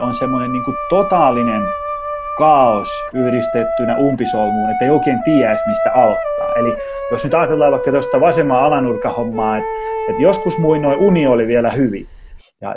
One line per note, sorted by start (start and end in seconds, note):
0.00 3.10 D5
3.12 4.16 E5
4.20 5.20 F#5
5.20 6.24 E5
6.24 6.75 D5
6.76 7.27 C#5
7.28 9.32 B4
9.32 11.39 A4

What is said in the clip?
on semmoinen niin totaalinen kaos yhdistettynä umpisolmuun, että ei oikein tiedä mistä aloittaa. Eli jos nyt ajatellaan vaikka tuosta vasemman alanurkahommaa, että, että joskus muinoin uni oli vielä hyvin. Ja,